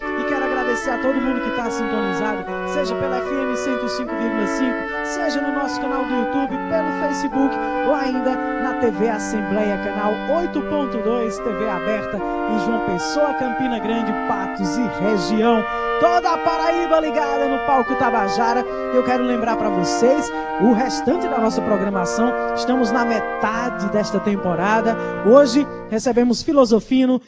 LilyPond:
<<
  \new Staff \with { instrumentName = "flute" } { \time 4/4 \tempo 4 = 74 d''4 e''4 fis''4. e''8 | d''4 e''4 fis''4. g''8 | a''4 g''4 fis''4 g''4~ | g''4 d''4 dis''4 f''4 |
g''4 f''2. | g''4 f''4 g''4 dis''4 | f''4 g''4 f''8 dis''8 d''4 | c''2 ais'2 | }
  \new Staff \with { instrumentName = "oboe" } { \time 4/4 a'4. b'8 cis''4 b'8 ais'8 | b'4 a'2 b'4 | a'4 b'4 a'4 b'4~ | b'2 c''4 ais'4~ |
ais'4 a'4 ais'4 d''4 | dis''4 d''2 c''4 | ais'2 c''8 a'8 f'4 | g'4 f'8 dis'8 d'2 | }
  \new Staff \with { instrumentName = "clarinet" } { \time 4/4 fis'4 e'4 cis'4 fis'4~ | fis'4 e'4 d'2 | cis'4 d'2.~ | d'4 g'2 f'4 |
dis'4 c'4 d'8 f'8 ais'4~ | ais'2 g'2 | f'4 dis'8 d'8 c'4 ais4~ | ais4 a4 f2 | }
  \new Staff \with { instrumentName = "bassoon" } { \time 4/4 d'4 cis'4 ais4 fis4 | b4 cis'4 d'4 b4 | fis4 a8 b8 c'4 g4~ | g2 c'4 d'4 |
dis'2 d'4 ais4 | dis'4 ais4 b4 c'4 | d'4 dis'4 a8 f8 ais4 | dis4 f4 ais,2 | }
>>